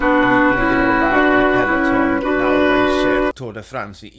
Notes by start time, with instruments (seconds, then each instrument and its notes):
0.00 bassoon B3, clarinet D4, oboe F#4, flute B4
0.54 bassoon C#4, clarinet E4
1.10 bassoon D4, clarinet F#4
1.64 bassoon C#4, clarinet E4
2.22 bassoon D4, clarinet F#4, oboe B4